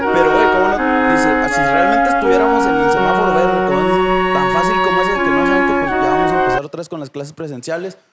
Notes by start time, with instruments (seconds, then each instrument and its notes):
0.00 bassoon D#4, clarinet F#4, oboe A#4, flute F#5
0.74 bassoon C4, clarinet D#4, oboe G#4
1.48 bassoon C#4, clarinet C#4, flute F5
2.22 bassoon A#3, oboe A#4, flute F#5
2.93 bassoon F#3, clarinet F#4
3.69 oboe C#5, flute A#5
5.14 bassoon C#4, clarinet F4, flute G#5
5.86 bassoon D#4, clarinet F#4, flute F#5
6.28 oboe C5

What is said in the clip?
Pero, güey, ¿cómo no? Dice, si realmente estuviéramos en el semáforo verde, como dicen, tan fácil como eso de que no, saben que pues ya vamos a empezar otra vez con las clases presenciales,